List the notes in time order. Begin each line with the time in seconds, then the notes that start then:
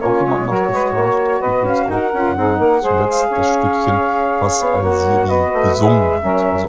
0.00 A#3 C#4 F4 C#5
0.26 G#3
0.47 F#3 F#4 A#4
0.71 G#3 B4
0.92 A#3 C#5
1.39 B3 B4 D#5
1.63 C#4 F5
1.88 D#4 A#4 F#5
2.13 C#4 F4
2.35 C4 D#4 G#4
2.57 A#3 A#4
2.80 G#3 G#4 C5
3.09 F5
3.29 C#4 C#5
4.59 B3
4.82 A#3 F#4 F#5
5.26 B3 B4 D#5
5.53 A3
5.73 G#3 G#4 E5
6.19 F#3 C#4 A#4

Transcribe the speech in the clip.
auch jemand nachgefragt, übrigens auch ähm, zuletzt das Stückchen, was Al-Siri gesungen hat. Also